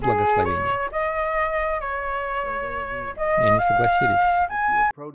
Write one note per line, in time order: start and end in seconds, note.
0.02 0.45 G#4
0.45 0.89 C#5
0.91 1.80 D#5
1.80 3.14 C#5
3.16 3.58 D#5
3.58 4.48 F5
4.49 4.91 G#5